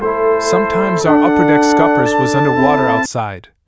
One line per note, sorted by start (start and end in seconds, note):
0.00 1.02 A3
0.00 1.05 E4
0.00 3.05 A4
0.00 1.02 C5
1.04 2.56 D4
1.04 2.55 D4
1.04 2.05 F#5
2.05 3.06 A5
2.55 3.06 C4
2.55 3.06 E4